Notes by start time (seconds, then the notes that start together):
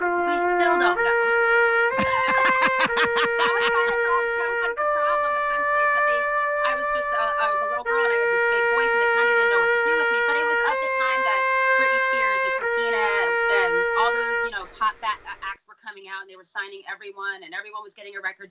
0.00 F4
0.96 A#4
1.90 C5
2.88 A#4
4.76 D5
7.85 A#4
10.70 C5
12.61 A#4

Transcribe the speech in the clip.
we still don't know. that was kind of prob- that was like the problem essentially is that they I was just a, I was a little girl and I had this big voice and they kind of didn't know what to do with me. But it was of the time that Britney Spears and Christina and all those you know pop ba- acts were coming out and they were signing everyone and everyone was getting a record